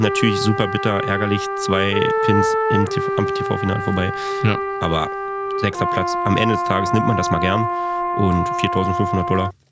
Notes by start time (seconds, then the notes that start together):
0.00 G4
1.90 A4
2.86 G4
5.73 F4